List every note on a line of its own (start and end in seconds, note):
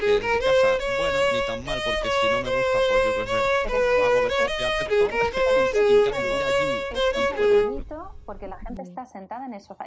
0.00 0.20 G#4
0.21 0.40 A#4
0.40 0.79 C5
0.79 1.60 C#5
1.66 2.03 D#5
2.03 2.44 C#5
2.44 3.26 C5
3.26 3.66 C#5
3.68 4.29 B4
4.29 4.47 C#5
4.47 4.88 D#5
4.88 5.09 G#4
5.10 5.31 A#4
5.32 5.72 C5
5.72 6.12 G#4
6.12 6.94 C#5
6.94 7.13 C5
7.13 7.33 C#5
7.36 7.77 G#4